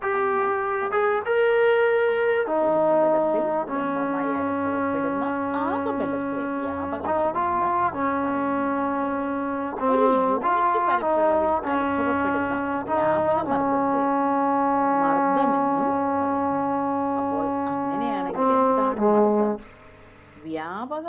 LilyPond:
\new Staff \with { instrumentName = "trombone" } { \time 4/4 \tempo 4 = 98 g'4. gis'8 ais'2 | dis'2 cis'2~ | cis'2.~ cis'8 dis'8 | f'4 cis'2. |
c'4 f'4 dis'4 cis'4~ | cis'4 dis'4 cis'2~ | cis'1~ | cis'2 c'4 gis4 | }